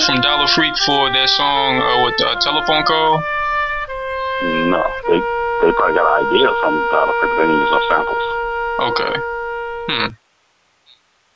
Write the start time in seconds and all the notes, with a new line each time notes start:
0.00 F4
0.78 G4
1.54 A4
2.32 F4
3.11 D5
3.87 C5
5.03 A#4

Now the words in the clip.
from Dial-A-Freak for their song uh, with uh, telephone call? No, they they probably got ideas from Dial-A-Freak, but they didn't use no samples. Okay. Hmm.